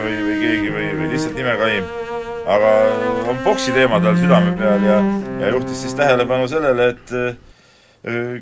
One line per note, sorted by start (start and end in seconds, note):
0.00 0.65 D#4
0.68 1.31 D#3
1.31 2.60 A#3
2.60 3.25 B3
3.25 3.90 C4
3.92 4.57 F3
4.57 5.20 G3
5.20 6.50 C3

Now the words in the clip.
või, või keegi või, või lihtsalt nimekaim, aga on boksi teema tal südame peal ja, ja juhtis siis tähelepanu sellele, et öö,